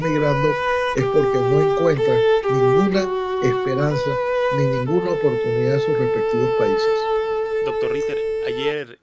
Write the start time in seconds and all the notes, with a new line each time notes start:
0.00 B4
0.99 G4
1.97 A4
2.43 G4
2.93 F#4
3.90 B4
4.85 A4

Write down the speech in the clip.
migrando es porque no encuentran ninguna esperanza ni ninguna oportunidad en sus respectivos países. Doctor Ritter, ayer